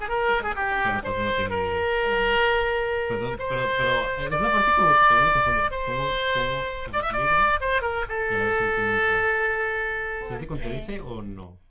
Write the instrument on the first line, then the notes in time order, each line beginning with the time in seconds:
oboe
0.00 G#4
0.08 A#4
0.43 G#4
0.55 G4
1.04 C5
1.49 A#4
3.38 C5
4.30 D5
5.71 C5
6.93 D5
7.02 E5
7.12 D5
7.60 C5
7.81 A#4
8.08 A4